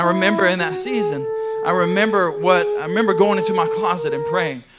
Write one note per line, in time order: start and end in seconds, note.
0.00 0.56 E4
0.57 0.85 F#4
0.85 1.12 G#4
1.12 2.26 A4
2.27 2.83 G#4
2.83 3.95 A4
3.95 4.52 A#4